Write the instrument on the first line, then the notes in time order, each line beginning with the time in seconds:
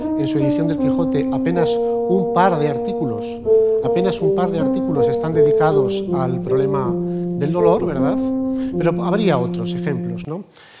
tuba
0.00 D#4
0.39 D4
0.77 C4
1.53 A#3
3.44 A3
3.83 A#3
4.19 G3
4.58 C4
4.95 A#3
5.33 A3
5.69 G3
6.07 F3
6.47 G3
6.84 F3
7.58 A3
7.79 F3
7.96 C4
8.72 F3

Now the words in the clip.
en su edición del Quijote, apenas un par de artículos, apenas un par de artículos están dedicados al problema del dolor, ¿verdad? Pero habría otros ejemplos, ¿no?